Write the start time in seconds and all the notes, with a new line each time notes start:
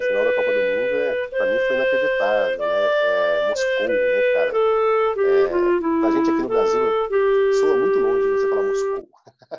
0.00 B4
1.31 C5
2.58 D5
3.55 C5
3.88 B4
4.52 A4
5.15 G4
5.50 F4
5.80 E4
6.46 A4
7.10 G4